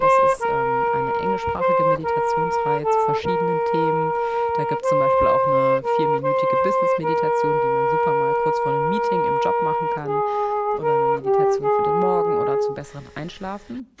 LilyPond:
\new Staff \with { instrumentName = "saxophone" } { \time 4/4 \tempo 4 = 150 c''4 ais'2. | c''4 ais'2 a'4 | ais'1 | c''2~ c''8 ais'4 c''8~ |
c''4. ais'2~ ais'8~ | ais'1~ | ais'4 gis'2 ais'4 | g'4 gis'2. | }